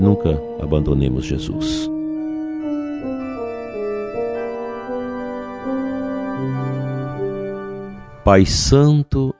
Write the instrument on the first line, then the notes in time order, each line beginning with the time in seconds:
tuba
0.00 A#3
0.76 D#3
1.51 D#4
2.62 D4
3.01 C4
3.36 A#3
3.72 G#3
4.13 A#3
4.86 B3
5.63 C4
6.36 C3
7.16 G3